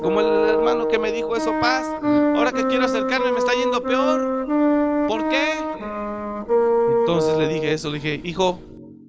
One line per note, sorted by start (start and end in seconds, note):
0.00 1.32 D#3
1.35 2.01 D#4
2.01 2.50 D4
2.51 3.15 C4
3.15 3.81 B3
3.82 4.46 C4
4.46 5.12 D4
5.12 5.78 D#4
5.79 6.45 G#3
6.47 7.11 A#3
7.11 7.77 D#3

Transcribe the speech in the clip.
Como el hermano que me dijo eso, paz, ahora que quiero acercarme me está yendo peor. ¿Por qué? Entonces le dije eso, le dije, hijo,